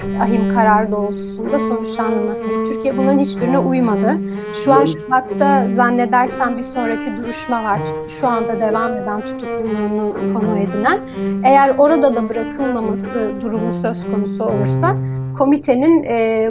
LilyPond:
\new Staff \with { instrumentName = "double bass" } { \time 4/4 \tempo 4 = 124 g2. a4 | ais4 a4 g4 f4 | g4 gis2 g4~ | g4 c'4 d'4 dis'4 |
dis4 ais4 b4 c'8 ais8 | gis4 g8 f8 c'4 g4 | c'8 ais8 a8 d'8 b8 g8 c'4 | f4 g4 c2 | }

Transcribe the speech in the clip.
ahim karar doğrultusunda sonuçlandırılması gibi. Türkiye bunların hiçbirine uymadı. Şu an Şubat'ta zannedersem bir sonraki duruşma var. Şu anda devam eden tutukluluğunu konu edinen. Eğer orada da bırakılmaması durumu söz konusu olursa komitenin e,